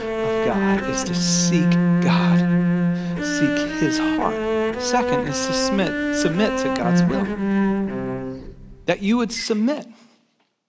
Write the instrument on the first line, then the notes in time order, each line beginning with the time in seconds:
cello
0.00 A3
0.52 G3
0.79 C4
1.06 F3
3.18 D4
3.68 D#4
4.22 A3
4.73 B3
5.27 C4
5.81 D4
6.34 C4
6.83 F3
7.12 G3
7.26 G#3
7.36 G3
7.87 C3